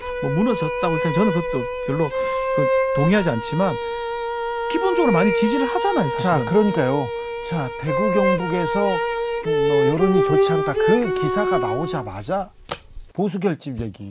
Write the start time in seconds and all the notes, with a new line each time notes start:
0.00 B4
2.10 C5
3.12 A#4
7.86 C5
8.38 A#4
9.44 A4
9.97 G4
10.75 A4
11.03 F#4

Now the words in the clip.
뭐 무너졌다고 그냥 저는 그것도 별로 그 동의하지 않지만 기본적으로 많이 지지를 하잖아요, 사실은. 자, 그러니까요. 자, 대구 경북에서 음, 뭐 여론이 좋지 않다. 그 기사가 나오자마자 보수 결집 얘기.